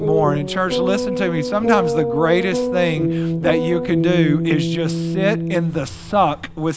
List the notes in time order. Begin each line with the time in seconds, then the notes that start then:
0.00 G#3
0.23 F#3
0.69 B3
1.63 A#3
2.50 B3
2.96 E3
3.44 B3
3.88 E3